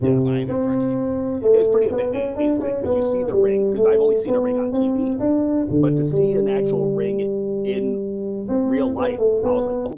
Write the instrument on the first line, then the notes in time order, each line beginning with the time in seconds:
tuba
0.01 C3
0.48 C4
1.42 A3
1.91 B3
2.13 C#4
2.36 D4
2.60 C#4
2.84 B3
3.32 G3
3.77 A3
4.27 B3
4.72 C4
5.19 D4
5.70 D3
6.11 G3
8.48 C4
8.98 B3
9.18 A3
9.42 B3